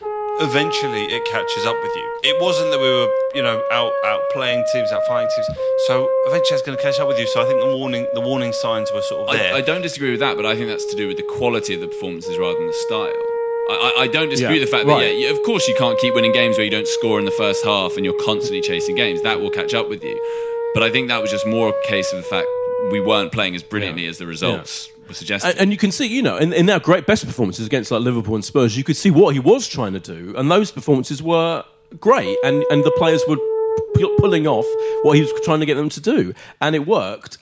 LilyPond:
\new Staff \with { instrumentName = "horn" } { \time 4/4 \tempo 4 = 54 gis'4 ais'4 c''4 cis''4 | dis''4 c''4 cis''8 c''8 cis''4~ | cis''4 gis'2 ais'4~ | ais'4 gis'4 c''4 ais'4 |
gis'2 ais'4 cis''4 | b'4 a'2.~ | a'1~ | a'4 b'4 a'8 gis'8 a'4 | }